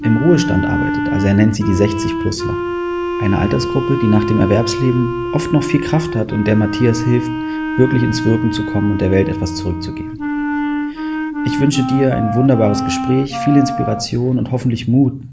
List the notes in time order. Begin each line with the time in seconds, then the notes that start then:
0.00 D4
1.58 E4
2.36 F4
6.27 D#4
10.17 D4
10.93 D#4
11.31 D4
11.70 C4
12.08 A#3
12.49 C4
13.29 A#3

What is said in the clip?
im Ruhestand arbeitet. Also er nennt sie die 60-Plusler. Eine Altersgruppe, die nach dem Erwerbsleben oft noch viel Kraft hat und der Matthias hilft, wirklich ins Wirken zu kommen und der Welt etwas zurückzugeben. Ich wünsche dir ein wunderbares Gespräch, viel Inspiration und hoffentlich Mut,